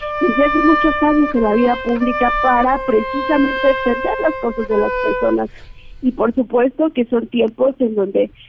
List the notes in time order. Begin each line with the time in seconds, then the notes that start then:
0.00 D5
1.34 C5
1.99 D5
2.66 C5
4.69 B4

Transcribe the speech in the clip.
desde hace muchos años en la vida pública para precisamente defender las cosas de las personas. Y por supuesto que son tiempos en donde